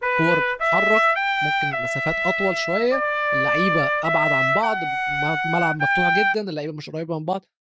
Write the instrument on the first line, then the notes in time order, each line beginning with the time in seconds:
trumpet
0.01 B4
0.59 E5
1.15 G5
1.72 E5
2.90 D5
4.03 E5
4.62 F#5
5.79 G5